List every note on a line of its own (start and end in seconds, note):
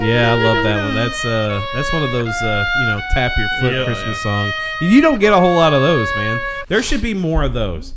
0.00 0.74 A#4
0.74 1.48 D#5
1.48 2.23 C#5
2.25 2.96 F5
2.96 3.70 F#5
3.70 5.19 D#5
5.21 6.65 C#5